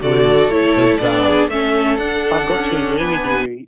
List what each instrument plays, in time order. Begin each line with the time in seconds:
0.00 cello D3, viola F#4, violin A4 D5
0.48 cello A3, viola E4, violin C#5
0.97 cello B3, viola D4, violin D5
1.25 violin G#4
1.48 cello A3, viola C#4, violin A4 E5
1.96 cello D4, viola D4, violin F#5
2.51 cello C#4
2.96 cello B3, violin B4 G#5